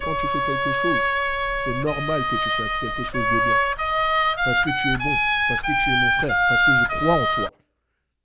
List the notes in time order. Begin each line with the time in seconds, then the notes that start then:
0.00 C#5
1.86 D#5
3.13 C#5
3.78 D#5
4.37 F5
4.66 F#5
4.99 G#5
5.63 G5
6.28 F5
6.89 D#5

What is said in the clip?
quand tu fais quelque chose, c'est normal que tu fasses quelque chose de bien. Parce que tu es bon, parce que tu es mon frère, parce que je crois en toi.